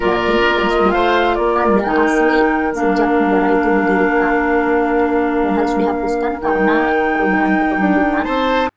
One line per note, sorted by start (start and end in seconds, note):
0.00 0.46 A#2
0.00 1.83 F4
0.00 0.91 A#4
0.00 0.69 D5
0.48 0.93 A#3
0.69 0.90 D#5
0.90 1.37 A3
0.90 1.37 C5
0.90 1.34 F5
1.34 1.83 A#3
1.34 8.24 A#4
1.34 1.80 D5
1.82 2.73 D#3
1.82 2.73 D#4
1.82 2.74 G5
2.73 6.40 A#3
2.73 6.40 D4
2.73 6.41 F5
6.40 7.33 D#3
6.40 8.69 D#4
6.40 8.23 G5
7.33 7.78 D#4
7.79 8.24 D4
8.23 8.69 C4
8.23 8.69 C5
8.23 8.69 A5